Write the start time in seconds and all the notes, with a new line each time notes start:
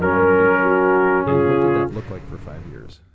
0.00 F#3 C#4 A#4
0.62 F#4
1.26 C#3 F4 G#4